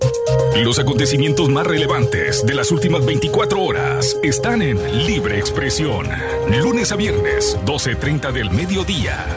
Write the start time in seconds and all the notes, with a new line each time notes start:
0.00 A#4
0.70 G#4
6.19 A#4
6.89 G#4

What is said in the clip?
Los acontecimientos más relevantes de las últimas 24 horas están en Libre Expresión. Lunes a viernes, 12.30 del mediodía.